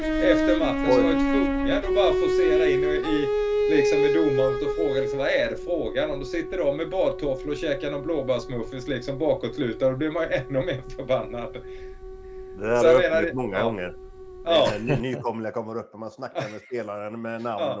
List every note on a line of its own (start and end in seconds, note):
0.00 0.60 D#4
0.60 1.80 C#4
1.83 3.03 F#4
3.03 5.41 G#4
5.41 15.00 F#4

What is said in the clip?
efter matchen Oj. så var jag tvungen att bara forcera in i liksom med domaren och frågar liksom, vad är det frågan om? Då sitter de med badtofflor och käkar någon blåbärsmuffins liksom bakåtlutad. Då blir man ännu mer förbannad. Det har jag upplevt det, många ja. gånger. Ja. Nykomlingar kommer upp och man snackar med spelaren med namn ja.